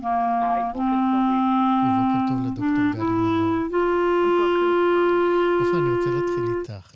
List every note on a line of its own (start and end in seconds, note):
0.00 0.74 A#3
0.74 2.57 C4
2.57 2.94 D4
2.96 3.69 E4
3.69 6.66 F4